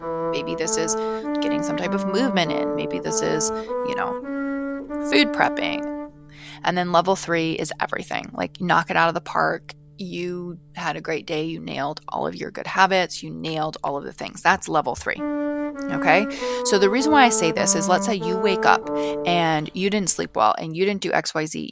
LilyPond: \new Staff \with { instrumentName = "bassoon" } { \time 4/4 \tempo 4 = 99 e4 a4 d'4 g4 | d4 a4 b4 cis'4 | d'2 d2~ | d1~ |
d1~ | d1~ | d4 d'4 cis'4 b4 | a4 g4 a4 d4 | }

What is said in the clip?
Maybe this is getting some type of movement in. Maybe this is, you know, food prepping. And then level three is everything like knock it out of the park you had a great day. You nailed all of your good habits. You nailed all of the things. That's level three. Okay. So the reason why I say this is let's say you wake up and you didn't sleep well and you didn't do XYZ.